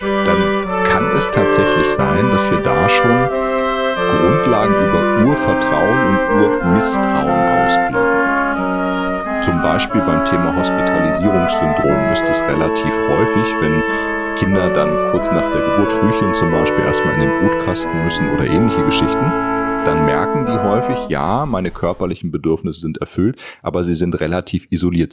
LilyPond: <<
  \new Staff \with { instrumentName = "flute" } { \time 4/4 \tempo 4 = 91 d''1 | f''4 e''4 d''2 | c''2. f''4 | cis''4 dis''2 cis''4 |
dis''4 e''2 cis''4~ | cis''2 d''4 e''8 d''8 | cis''4 b'2. | a'2. b'4 | }
  \new Staff \with { instrumentName = "oboe" } { \time 4/4 b'4 a'8 b'8 c''4 b'4 | d''4 c''2 b'4 | g'2 f'8 g'8 a'4 | f'4 ais'4 gis'8 fis'8 e'4 |
a'4 b'8 a'8 gis'4 a'4~ | a'2. b'4~ | b'8 a'2~ a'8 gis'4 | e'1 | }
  \new Staff \with { instrumentName = "clarinet" } { \time 4/4 g'4 a'4 g'8 fis'8 g'4~ | g'2 a'4 g'8 f'8 | dis'4. d'8 c'2 | cis'2 c'4 cis'4~ |
cis'4 b4 e'2~ | e'2 fis'4 e'4~ | e'4 fis'4 e'4. d'8 | cis'2. b4 | }
  \new Staff \with { instrumentName = "bassoon" } { \time 4/4 g4 fis4 d4 g4 | b4 c'4 f4 g4 | c4 c'8 ais8 a8 g8 f4 | ais8 gis8 fis4 gis4 cis4 |
fis4 gis4 fis8 e8 a4~ | a4 gis4 fis4 gis4 | a4 d4 e4 e,4 | a,2 a4 gis4 | }
>>